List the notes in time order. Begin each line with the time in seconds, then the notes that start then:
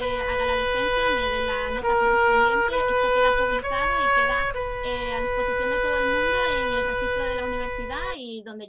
0.00 B4
1.83 A#4
2.71 B4
3.62 C#5
4.54 B4